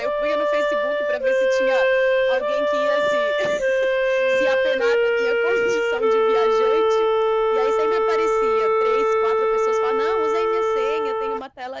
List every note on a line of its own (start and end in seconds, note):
0.00 1.19 D5
1.19 2.39 C5
2.39 3.59 D5
3.59 4.79 C5
4.79 5.99 A#4
5.99 11.39 A4